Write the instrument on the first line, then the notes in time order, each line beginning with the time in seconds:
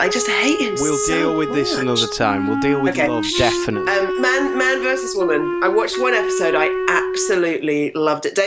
clarinet
0.00 G#4
2.20 C#4
2.93 D#4
3.30 F4
3.70 F#4
5.16 F4
5.89 F#4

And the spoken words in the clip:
I just hate him. We'll so deal with this another time. We'll deal with Okay. love definitely. Um, man, man versus woman. I watched one episode. I absolutely loved it.